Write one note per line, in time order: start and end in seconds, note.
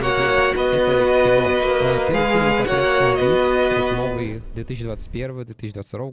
0.00 0.53 A#3
0.00 2.11 F#4
0.00 0.55 C#5
0.00 0.54 F#5
0.55 1.60 B3
0.55 2.66 B4
0.55 2.13 D#5
1.60 2.11 A#3
2.11 2.64 G#3
2.11 2.65 G#4
2.11 2.64 F5
2.64 3.19 A#3
2.64 4.23 F#4
2.64 3.19 C#5
2.64 3.14 F#5
3.14 4.24 B3
3.14 4.24 B4
3.14 4.20 D#5